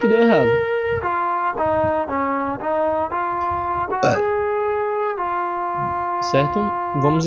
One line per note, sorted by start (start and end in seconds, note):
0.00 1.02 A#4
1.02 1.54 F4
1.58 2.07 D#4
2.07 2.59 C#4
2.60 3.10 D#4
3.10 3.88 F4
3.90 4.14 F#4
4.14 5.17 G#4
5.17 7.24 F4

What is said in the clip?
que deu errado. Certo? Vamos